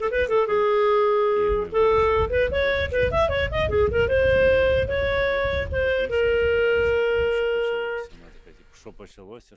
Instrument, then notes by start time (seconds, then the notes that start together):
clarinet
0.00 A4
0.11 B4
0.28 A4
0.47 G#4
1.71 A4
2.30 B4
2.51 C#5
2.91 B4
3.11 E5
3.29 C#5
3.51 D#5
3.69 G#4
3.90 A#4
4.08 C5
4.87 C#5
5.71 C5
6.09 A#4